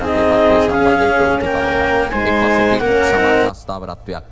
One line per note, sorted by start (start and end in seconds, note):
0.00 0.69 C4
0.00 0.70 D#4
0.00 1.41 G#4
0.00 0.70 D#5
0.69 1.39 C#4
0.69 2.11 C#4
0.69 1.40 F5
1.41 2.11 A#3
1.41 2.10 A#4
1.41 2.09 G5
2.09 2.79 G#3
2.09 2.82 D#4
2.09 2.80 C5
2.09 2.78 G#5
2.78 3.14 A#3
2.78 3.13 C#4
2.78 3.49 A#4
2.78 3.48 F#5
3.13 3.49 C4
3.13 3.48 D#4